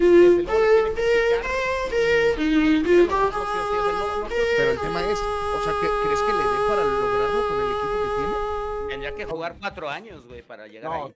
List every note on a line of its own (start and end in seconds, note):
0.00 0.45 F4
0.48 0.95 A4
0.96 1.43 A#4
1.43 1.90 C5
1.91 2.36 A#4
2.36 2.84 D#4
2.84 3.08 F4
3.10 3.31 G4
3.31 4.27 G#4
4.30 4.76 A#4
4.76 9.29 G#4